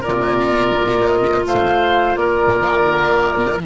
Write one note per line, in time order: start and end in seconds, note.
0.00 0.74 A#2
0.00 1.43 A#4
0.00 1.07 D5
0.06 3.60 F4
0.74 1.45 A#3
1.07 1.43 D#5
1.46 2.15 A3
1.46 2.19 C5
1.46 2.16 F5
2.15 3.58 A#3
2.15 3.60 A#4
2.15 3.59 D5